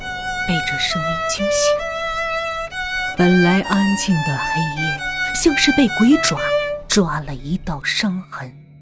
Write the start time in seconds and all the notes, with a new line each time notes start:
0.00 F#5
0.89 E5
1.38 D5
1.79 E5
2.71 F#5
3.17 G5
3.63 A#5
4.09 A5
4.76 G5
4.97 F#5
5.47 G5
5.87 F#5
6.11 E5
6.36 D5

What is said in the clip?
被这声音惊醒。本来安静的黑夜，像是被鬼爪抓了一道伤痕，